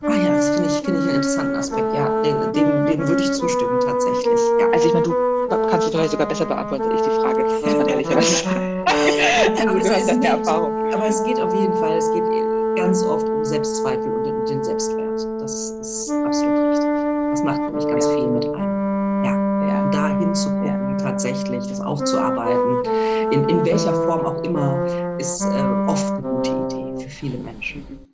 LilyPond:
\new Staff \with { instrumentName = "bassoon" } { \time 4/4 \tempo 4 = 71 d'4 cis'4 a4 d'8 cis'8 | b4 ais4 b8 a8 gis4 | a4 d8 e8 fis8 d8 a4~ | a1~ |
a2. d'4~ | d'4 d4 g2~ | g2 c'8 b8 a4 | e4 f4 g4 c4 | }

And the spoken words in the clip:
Ah ja, das finde ich, finde ich einen interessanten Aspekt. Ja, dem, dem würde ich zustimmen tatsächlich. Ja. Also ich meine, du kannst es vielleicht sogar besser beantworten als ich die Frage, muss man ehrlicherweise sagen. also aber, du hast ja Erfahrung. aber es geht auf jeden Fall, es geht ganz oft um Selbstzweifel und um den Selbstwert. Das ist absolut richtig. Das macht nämlich ganz ja. viel mit einem. Ja, ja. da hinzugucken, ja. tatsächlich, das aufzuarbeiten, in, in welcher Form auch immer, ist äh, oft eine gute Idee für viele Menschen. Mhm.